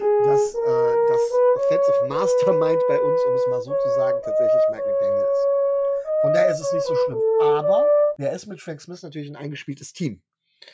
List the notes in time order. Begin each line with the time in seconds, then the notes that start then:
0.00 G#4
0.54 A#4
1.30 B4
1.55 C#5
2.11 B4
3.67 C#5
4.22 D#5
4.75 C#5
6.05 D#5
6.60 C#5
6.85 B4
7.11 A4
7.61 D5